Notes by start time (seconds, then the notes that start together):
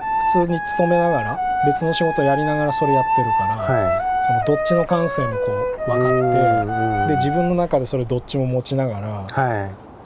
0.00 A5
0.48 G#5
1.34 F#5
1.79 G#5
2.67 A5
3.57 E5
3.99 F#5
4.42 D#5
4.88 C#5
5.31 B4
5.77 D#5
6.21 F5
6.65 F#5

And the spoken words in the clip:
普通に勤めながら別の仕事やりながらそれやってるから、はい。そのどっちの感性もこう分かってうんで自分の中でそれどっちも持ちながらはい。